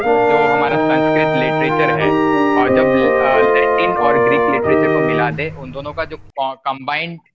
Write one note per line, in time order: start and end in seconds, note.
0.00 0.68 A#3
0.00 0.70 D4
0.00 0.66 F5
0.07 2.65 A#4
0.67 2.00 D#3
0.67 1.68 D#4
0.67 1.98 G5
1.68 1.99 F4
1.99 2.32 D#4
1.99 3.31 G4
1.99 2.66 A#5
2.32 2.65 D4
2.65 3.00 C4
2.65 3.95 C5
2.65 3.95 D#5
3.00 3.32 A#3
3.31 3.97 A3
3.31 4.63 F4
3.95 4.63 A#3
3.95 5.27 A#4
3.95 4.61 D5
4.63 5.30 D#3
4.63 5.30 G4
4.63 5.29 D#5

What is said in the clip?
जो हमारा संस्कृत लिटरेचर है और जब लैटिन और ग्रीक लिटरेचर को मिला दे उन दोनों का जो कंबाइंड